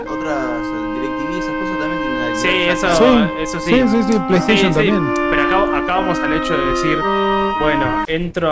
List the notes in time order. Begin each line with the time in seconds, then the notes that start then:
0.00 G#3 D#4 C5 G#5
3.76 C4
4.32 D#4
4.84 D4 F4 D5
5.91 C4 D#4 D#5
6.47 F4
6.98 G3 G4 A#5
7.53 G#3 D#4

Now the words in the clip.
otras eh, DirecTV, esas cosas también tienen alquiler. Sí, eso, está. eso sí. Sí, sí, sí, PlayStation Sí, sí, también. Pero acá, acá vamos al hecho de decir, bueno, entro